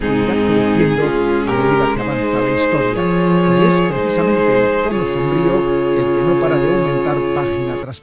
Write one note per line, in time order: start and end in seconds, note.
0.00 0.99 G#2
0.00 0.98 C4
0.00 0.99 D#4
0.00 1.47 G#4
0.99 2.95 G#3
0.99 1.98 C#4
0.99 1.46 F4
1.46 1.95 G4
1.46 1.96 A#4
1.97 2.95 D#4
1.97 7.83 G#4
1.97 2.95 C5
2.95 3.94 F3
2.95 3.94 F4
2.95 3.91 C#5
3.91 4.92 G#3
3.91 4.90 D#4
3.91 4.90 C5
4.90 7.83 C#3
4.90 7.83 F4
4.90 7.83 C#5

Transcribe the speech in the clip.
que irá creciendo a medida que avanza la historia. Y es precisamente el tono sombrío el que no para de aumentar página tras